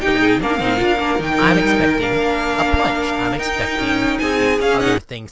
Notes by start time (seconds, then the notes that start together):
0.00 D#4 G4 G5
0.20 G#4
0.40 A#3 D4 A#4 F5
0.59 C4 D#4
0.77 D4 F4
0.99 A#3 D4
1.18 D#3 D#4 G5
1.41 F3
1.62 G3
1.79 D#3
1.99 A#3 D4 F5
3.38 D#4 G5
3.79 C#4
4.19 C4 G#4 G#5
4.60 C#4 F5
4.79 D#4 F#5